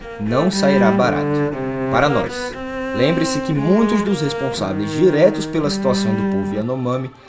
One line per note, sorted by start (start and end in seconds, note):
0.00 0.26 A#3
0.28 0.52 A3
0.52 1.01 G3
1.01 1.52 D3
1.52 2.01 C3
2.01 2.26 A#3
2.27 2.52 B3
2.54 3.55 C4
3.56 4.07 G#3
4.07 4.57 A#3
4.57 5.59 D#3
5.63 6.62 G3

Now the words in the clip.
não sairá barato. Para nós, lembre-se que muitos dos responsáveis diretos pela situação do povo Yanomami